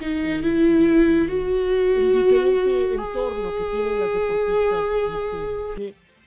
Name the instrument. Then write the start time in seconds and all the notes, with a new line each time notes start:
viola
0.00 D#4
0.42 E4
1.28 F#4
2.98 G#4